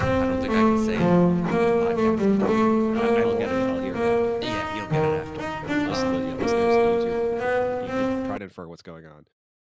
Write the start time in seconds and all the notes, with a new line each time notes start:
0.00 C4
0.48 A3
0.99 F3
1.50 A#3
1.96 A3
2.18 G3
2.47 A3
2.95 A#3
3.44 C4
3.94 A#3
4.42 D#4
4.90 D#3
5.39 D#4
5.68 D4
5.90 C4
6.41 A#3
7.39 B3
7.87 C4